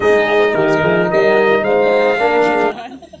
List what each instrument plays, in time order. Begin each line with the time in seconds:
0.00 tuba G#3, trombone D#4, horn G#4, trumpet D#5
0.54 tuba D#3, horn G4, trumpet A#4
0.81 tuba F3, horn G#4
1.10 tuba G3, horn A#4, trumpet D#5
1.61 tuba G#3, horn C5, trumpet F5
2.18 tuba A#3, trombone D4, horn A#4
2.49 horn G#4